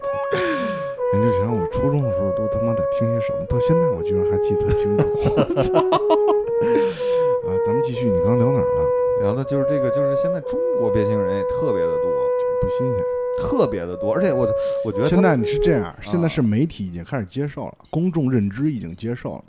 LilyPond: \new Staff \with { instrumentName = "horn" } { \time 4/4 \tempo 4 = 121 cis''2 b'4 a'8 b'8 | cis''2. b'4 | gis'2. fis'4 | gis'4 ais'4 b'4 ais'4 |
b'2. cis''4~ | cis''4 b'2.~ | b'1 | cis''2 b'8 a'8 gis'4 | }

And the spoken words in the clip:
人就想我初中的时候都他妈在听些什么，到现在我居然还记得清楚。我操！啊，咱们继续，你刚刚聊哪儿了？聊的就是这个，就是现在中国变性人也特别的多，这不新鲜。特别的多，而且我我觉得现在你是这样，现在是媒体已经开始接受了，公众认知已经接受了。